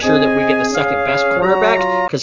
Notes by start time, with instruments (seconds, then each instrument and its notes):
0.00 tuba C4, trombone G#4, horn D#5, trumpet G#5
0.69 tuba C#4, horn C#5, trumpet F5
1.41 tuba F#3, trombone F#4, trumpet A#5
1.77 trombone F4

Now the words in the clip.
sure that we get the second best cornerback because